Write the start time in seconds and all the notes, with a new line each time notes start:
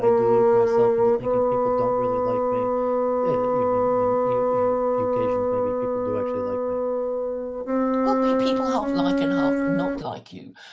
0.00 A#3
1.21 B3
7.65 C4
8.80 C#4